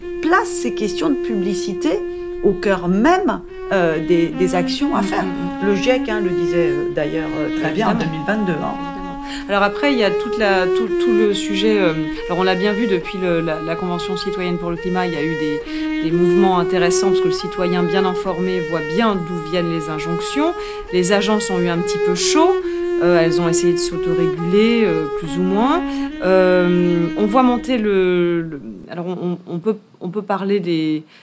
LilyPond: \new Staff \with { instrumentName = "viola" } { \time 4/4 \tempo 4 = 69 f'1 | fis'8 dis'8 c'8 cis'16 dis'16 cis'4 f'4 | dis'4 cis'2 gis'4 | fis'8 f'8 dis'4 ais'4 gis'4~ |
gis'4 ais'4 dis'8 f'8 fis'4 | gis'4 ais'4 gis'2 | ais'4 gis'8 fis'8 f'4. fis'8 | gis'4 cis'4 dis'2 | }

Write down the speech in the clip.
place ces questions de publicité au cœur même euh, des, actions à mm, faire. Mm, mm. Le GIEC hein, le disait euh, d'ailleurs euh, très bien en 2022. Hein. Évidemment. Alors après, il y a toute la, tout, tout le sujet. alors on l'a bien vu depuis la, Convention citoyenne pour le climat, il y a eu des, des, mouvements intéressants parce que le citoyen bien informé voit bien d'où viennent les injonctions. Les agences ont eu un petit peu chaud. elles ont essayé de s'autoréguler, plus ou moins. on voit monter le. alors, on, on, peut, on peut parler des,